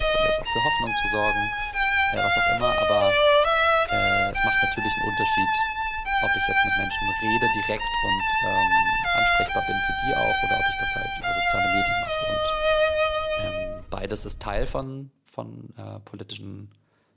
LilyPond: \new Staff \with { instrumentName = "violin" } { \time 4/4 \tempo 4 = 139 dis''4 ais''4 gis''2 | g''4 f''4 dis''4 d''4 | e''4 f''4 g''4 a''4~ | a''2 g''2 |
a''2 ais''4 a''4~ | a''4 f''4 g''2~ | g''2 f''2 | dis''1 | }